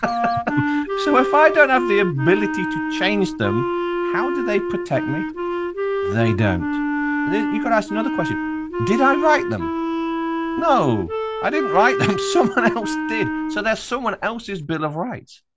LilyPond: \new Staff \with { instrumentName = "clarinet" } { \time 4/4 \tempo 4 = 141 ais4 d'4 g'2 | f'4 dis'2. | f'2.~ f'8 dis'8~ | dis'8 f'4 g'4 f'8 dis'8 d'8~ |
d'2~ d'8 dis'4.~ | dis'8 f'2 e'4.~ | e'2 a'4 g'4~ | g'4. f'8 dis'2 | }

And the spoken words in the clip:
so if I don't have the ability to change them, how do they protect me? They don't. And got to ask another question. Did I write them? No. I didn't write them. Someone else did. So they're someone else's Bill of Rights.